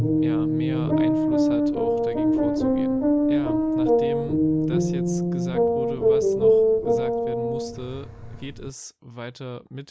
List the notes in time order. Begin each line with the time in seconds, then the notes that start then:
0.00 D#3
0.89 D#4
1.31 D4
1.75 A#3
2.15 D#4
2.37 D4
2.60 C4
3.01 D4
3.45 D#4
3.85 A#3
4.29 D#3
4.71 F3
5.54 A#3
6.00 A3
6.21 G3
6.39 A3
6.85 A#3